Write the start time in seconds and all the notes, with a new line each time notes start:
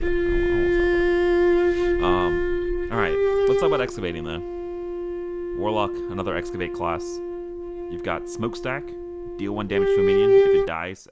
0.01 F4
2.92 G4
3.85 F4
9.71 G4